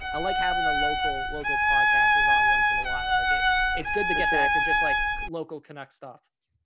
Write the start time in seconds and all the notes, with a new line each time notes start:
0.00 F#5
1.43 G#5
2.84 F#5
3.84 G#5